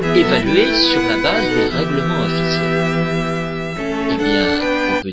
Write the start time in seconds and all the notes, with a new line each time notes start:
0.00 E3 B3 G#4 E5
0.19 F#3 A4
0.40 G3 E4 B4 G5
0.65 A3
0.81 B3 F#5
1.27 B2 D#4
1.49 A4
1.69 E3 B3 G4 E5
3.77 A3 C#4 A4
4.19 D4 F#5
4.58 B3 B4 G5